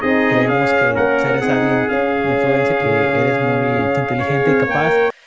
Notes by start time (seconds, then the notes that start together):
0.00 C4 D#4 G#4 D#5
0.47 C#4 F5
0.94 A#3 A#4 F#5
1.40 C4 D#4 G#4
1.88 C#4 F5
2.80 C#3
3.75 C#4
4.18 C#5
4.24 G#4
4.44 C4
4.66 A#3 A#4 G5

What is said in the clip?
creemos que eres alguien de influencia, que eres muy inteligente y capaz.